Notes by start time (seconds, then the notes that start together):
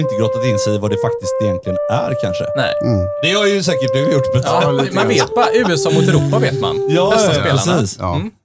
0.00 C5
0.85 A#4
1.22 C5
1.64 D5
3.65 C5
4.46 B4
4.90 G4
5.28 A4
5.71 G4
6.10 E4
6.29 F#4
6.50 G4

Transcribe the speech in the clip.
inte grottat in sig i vad det faktiskt egentligen är kanske. Nej. Det har ju säkert du gjort. Ja, man grann. vet bara, USA mot Europa vet man. Ja, Bästa ja, spelarna. precis. Ja. Mm.